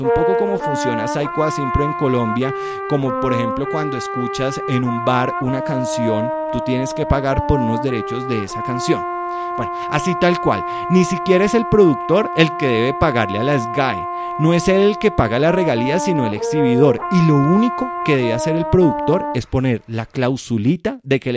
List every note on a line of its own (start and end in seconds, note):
0.02 0.59 A#3
0.59 1.20 D4
1.24 2.40 F4
2.40 3.01 G4
3.04 3.62 C4
3.62 4.83 G4
4.85 5.45 F4
5.45 7.27 D#4
7.27 7.87 D4
7.87 8.48 G4
8.49 15.46 F4
15.46 15.74 D#4
15.74 16.35 D4
16.36 16.97 A#3
17.00 18.19 F4
18.19 18.79 D#4
18.79 19.39 D4